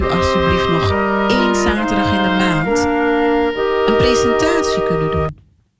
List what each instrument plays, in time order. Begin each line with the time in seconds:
0.00 bassoon C4, clarinet G4, oboe C5, flute D#5
0.88 bassoon G3, oboe A#4
1.34 clarinet F4
1.75 bassoon G#3, clarinet D#4, oboe C5, flute F5
2.63 bassoon A#3, clarinet D4, oboe A#4
3.54 bassoon D#3, clarinet G4, flute D#5